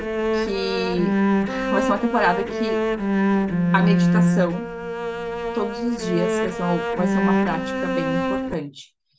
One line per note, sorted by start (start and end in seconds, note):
0.00 0.48 A3
0.48 0.96 A#3
0.96 1.46 G3
1.46 1.96 C4
1.96 2.46 A#3
2.49 2.98 A3
2.98 3.48 G3
3.50 4.50 F3
4.50 6.00 A#3
6.00 6.49 A3
6.49 6.97 A#3
6.97 7.47 G3
7.48 8.48 C4